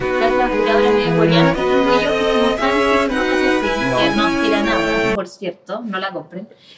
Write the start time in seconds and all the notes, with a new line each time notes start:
0.00 B3 D#4 F#4 B4
0.51 G#3 G#4
1.04 E3 E4
1.28 A#4 C#5
1.54 B3 F#4 B4 D#5
1.81 G#4
2.05 C4 A4 D#5
2.56 C#4 G#4 C#5 E5
3.07 D#4 B4 F#5
3.14 F#4
3.62 E4 G#5
4.14 C#4 C#5
4.63 G5
4.70 A3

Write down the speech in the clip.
Está esta aspiradora media coreana que tengo yo, que es como fancy, que uno pasa así, No. que no aspira nada, Mm. por cierto, no la compren.